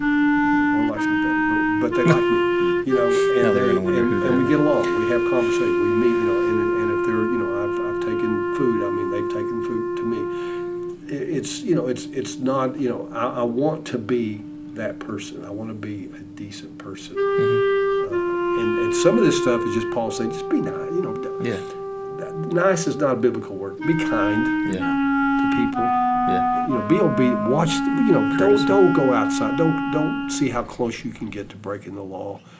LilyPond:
\new Staff \with { instrumentName = "clarinet" } { \time 4/4 \tempo 4 = 63 d'4 dis'4 f'4 g'4 | f'1~ | f'2.~ f'8 d'8~ | d'1~ |
d'2 g'4 f'4~ | f'4 g'2.~ | g'4 dis'4 cis'4 b4 | gis4 cis'2. | }